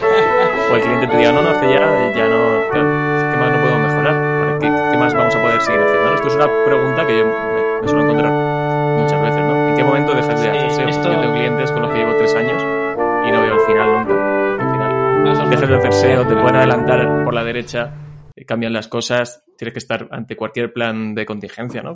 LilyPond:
<<
  \new Staff \with { instrumentName = "trumpet" } { \time 4/4 \tempo 4 = 111 e''2 fis''4 e''4~ | e''4 d''2.~ | d''8 fis''4 e''4 d''4 cis''8~ | cis''2~ cis''8 d''8 fis''4~ |
fis''1~ | fis''2 e''2 | d''4 c''4 b'4 a'4~ | a'4 g'4 a'4 fis'4 | }
  \new Staff \with { instrumentName = "horn" } { \time 4/4 cis''8 b'8 a'2 b'4 | a'1~ | a'2~ a'8 b'4 a'8~ | a'1~ |
a'1~ | a'1 | f'8 g'8 a'4 d'4 e'8 g'8~ | g'8 fis'8 d'4 e'4 d'4 | }
  \new Staff \with { instrumentName = "trombone" } { \time 4/4 a'4 e'8 cis'8 d'2 | cis'4 fis'2.~ | fis'8 d'4 e'2~ e'8~ | e'2~ e'8 d'4.~ |
d'1~ | d'2. cis'4 | d'4 e'8 fis'8 g'4 e'4 | a4 b4 a2 | }
  \new Staff \with { instrumentName = "tuba" } { \time 4/4 a8 b8 cis'8 a8 d'8 fis8 g4 | a4 d2.~ | d8 d'4 cis'4 gis4 a8~ | a2~ a8 d4.~ |
d1~ | d2 a2 | ais4 a4 g4 c4 | d4 g,4 cis4 d4 | }
>>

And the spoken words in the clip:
o el cliente te diga, no, no, es que ya, ya no, claro, es que más no podemos mejorar, ¿para qué, qué más vamos a poder seguir haciendo? Esto es una pregunta que yo me, suelo encontrar muchas veces, ¿no? ¿En qué momento dejas de hacer SEO? Yo tengo clientes con los que llevo tres años y no veo el final nunca porque al final dejas de hacer SEO, te pueden adelantar por la derecha, eh, cambian las cosas, tienes que estar ante cualquier plan de contingencia, ¿no?